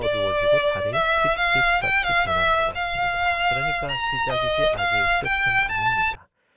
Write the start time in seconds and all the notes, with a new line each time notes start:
0.01 D5
0.93 E5
1.36 F5
1.81 G5
2.03 F5
2.26 E5
2.74 F5
3.88 A#5
4.29 D#5
4.77 F5
5.24 G5
5.69 A5